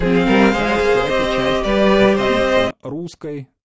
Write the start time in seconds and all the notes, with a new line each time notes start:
0.00 F3 C4 G#4 C5
0.15 F5
0.26 G3 A#4
0.52 G#3 G#4 C5
0.80 A#3
1.08 C4 G4 D#5
1.63 G3 B4 D5
2.15 C4 C5 D#5